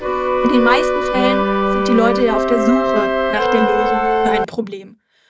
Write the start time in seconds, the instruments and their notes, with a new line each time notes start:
0.00 bassoon B3, clarinet F#4, oboe B4, flute D5
1.13 bassoon G3, clarinet G4
2.24 bassoon C4, oboe C5, flute E5
3.35 bassoon B3, clarinet A4, flute F#5
3.90 bassoon A3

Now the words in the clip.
In den meisten Fällen sind die Leute ja auf der Suche nach der Lösung für ein Problem.